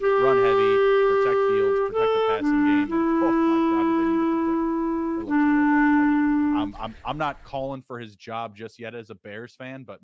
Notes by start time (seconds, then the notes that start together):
0.00 G4
1.91 A4
2.39 D4
2.87 E4
5.26 D4